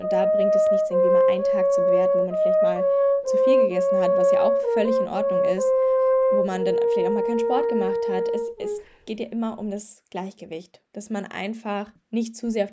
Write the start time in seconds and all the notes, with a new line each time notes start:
0.00 D#5
0.90 C5
1.35 C#5
2.29 D#5
2.75 C#5
3.23 C5
3.70 C#5
4.63 A#4
4.83 C5
5.11 C#5
5.56 C5
6.51 A#4
8.57 G#4